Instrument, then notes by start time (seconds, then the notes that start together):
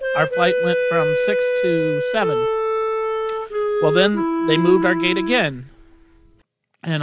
clarinet
0.00 C5
0.30 B4
2.20 A4
3.50 G#4
4.13 E4